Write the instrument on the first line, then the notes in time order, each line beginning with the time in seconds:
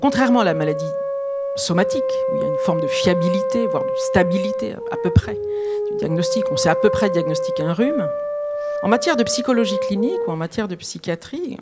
horn
0.00 C#5
1.71 C5
4.77 A#4
5.22 G#4
6.08 C5
7.77 D5
9.52 C5
9.95 A#4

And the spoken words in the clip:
contrairement à la maladie somatique, où il y a une forme de fiabilité, voire de stabilité à peu près du diagnostic, on sait à peu près diagnostiquer un rhume, en matière de psychologie clinique ou en matière de psychiatrie,